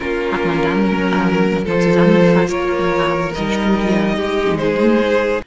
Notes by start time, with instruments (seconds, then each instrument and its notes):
0.00 cello A#3, viola C#4, violin F4 A#4
0.82 cello F#3, violin A#4
1.64 cello F3, viola F4, violin A4 C5
2.48 cello A#3, violin A#4 C#5
3.34 cello G3, viola D#4, violin D#5
4.16 cello G#3, violin G4
4.57 violin G#4 C5